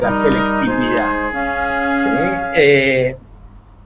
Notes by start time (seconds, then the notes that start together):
0.00 G3 D#4 A#4 D#5
0.66 G#3 G#4 C5
1.31 C#4 F5